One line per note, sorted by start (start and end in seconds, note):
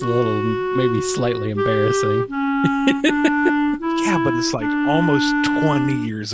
0.00 1.50 F#4
1.54 2.27 G4
2.27 3.03 C#4
3.03 3.78 D4
3.78 4.54 E4
4.59 6.09 D4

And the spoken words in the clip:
a little, maybe slightly embarrassing. Yeah, but it's like almost 20 years